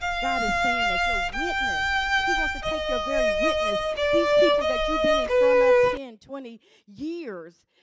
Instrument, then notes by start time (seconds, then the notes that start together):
violin
0.00 F5
1.32 G5
2.62 D#5
3.96 D5
4.61 D#5
5.29 B4